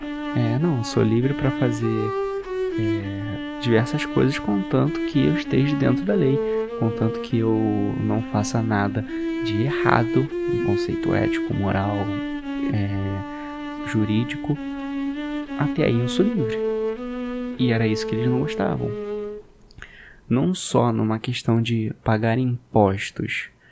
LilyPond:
\new Staff \with { instrumentName = "viola" } { \time 4/4 \tempo 4 = 99 d'4 cis'4 d'4 g'4 | fis'8 e'8 d'2. | e'8 d'8 cis'4 a4 ais4 | c'2. e'4 |
f'8 e'8 f'4 e'4 d'4~ | d'8 cis'8 d'2. | cis'4 d'8 cis'8 b4 a4 | b4 a2 gis4 | }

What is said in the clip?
É, não, eu sou livre para fazer é, diversas coisas, contanto que eu esteja dentro da lei, contanto que eu não faça nada de errado, um conceito ético, moral, é, jurídico, até aí eu sou livre. E era isso que eles não gostavam. Não só numa questão de pagar impostos,